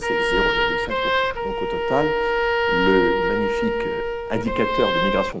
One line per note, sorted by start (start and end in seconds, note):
0.01 0.89 A#4
0.89 1.33 C5
1.35 4.46 A#4
4.46 5.33 C5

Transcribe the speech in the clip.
c'est 0,5%. Donc au total, le magnifique indicateur de migration